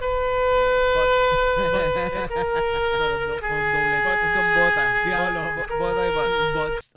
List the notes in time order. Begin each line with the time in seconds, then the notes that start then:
0.00 B4
2.30 A#4
3.41 G#4
5.69 A#4